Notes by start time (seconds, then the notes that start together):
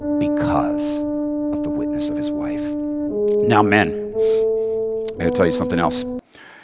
0.00 D4
3.09 G#3
4.12 A3
5.18 B3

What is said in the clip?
because of the witness of his wife. Now, men, I gotta tell you something else.